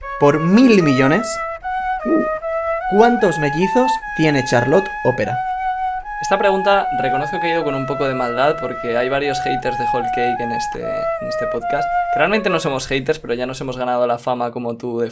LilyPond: \new Staff \with { instrumentName = "flute" } { \time 4/4 \tempo 4 = 150 cis''2 dis''4 e''4 | fis''4 dis''4 e''4 fis''4 | gis''4 a''4 gis''2~ | gis''4 fis''2 gis''4~ |
gis''4 fis''4 gis''4 e''4~ | e''2. fis''4 | gis''4 fis''4 gis''4 e''4 | dis''4 f''4.~ f''16 cis''4~ cis''16 | }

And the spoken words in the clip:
Por mil millones, uh, ¿cuántos mellizos tiene Charlotte Ópera? Esta pregunta reconozco que he ido con un poco de maldad porque hay varios haters de Whole Cake en este, en este podcast. Que realmente no somos haters, pero ya nos hemos ganado la fama como tú de